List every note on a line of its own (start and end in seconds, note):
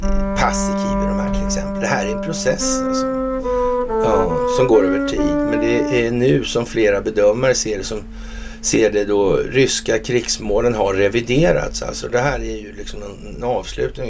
0.00 2.57 G3
2.57 3.42 C4
3.42 3.85 B3
3.87 4.26 A3
4.26 4.69 B3
4.70 5.13 C#4
5.15 6.01 D4
6.01 13.49 A3